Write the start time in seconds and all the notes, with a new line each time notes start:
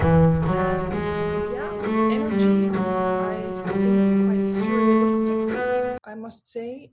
0.00 E3
0.46 F#3
0.92 G#3
1.86 A3
2.29 G3
2.76 F#3
3.70 G3
4.60 A3
5.54 B3